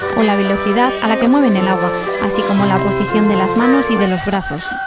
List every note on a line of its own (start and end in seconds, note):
0.00 1.01 G3
0.00 1.57 G4
0.00 1.03 B4
0.00 1.01 D5
1.01 1.52 C4
1.01 2.05 C5
1.01 1.29 D#5
1.30 2.57 D5
1.56 2.04 F3
1.56 2.04 A4
2.04 2.55 G3
2.04 2.29 G4
2.04 2.57 B4
2.33 2.56 F4
2.56 3.09 C3
2.56 3.07 E4
2.56 3.08 G4
2.56 3.57 C5
3.07 3.57 F3
3.07 4.09 F4
3.07 3.60 A4
3.57 4.08 A#3
3.57 3.82 A#4
3.57 4.08 D5
3.82 4.08 A4